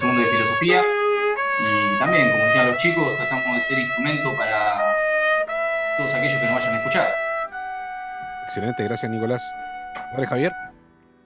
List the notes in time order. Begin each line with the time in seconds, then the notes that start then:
0.00 C#5
0.68 G#4
1.36 C#5
2.04 D#5
2.72 E5
4.77 D#5
5.47 E5
7.51 F#5